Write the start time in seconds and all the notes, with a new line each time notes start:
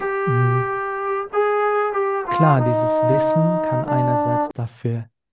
0.00 G4
1.33 G#4
1.92 G4
2.26 F4
2.57 D#4
3.85 D4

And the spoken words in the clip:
hm, klar, dieses Wissen kann einerseits dafür